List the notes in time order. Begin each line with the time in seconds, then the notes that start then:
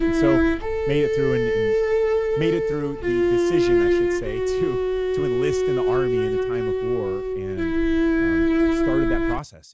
0.00 E4
0.61 A4
3.02 F4
4.24 F#4
7.56 E4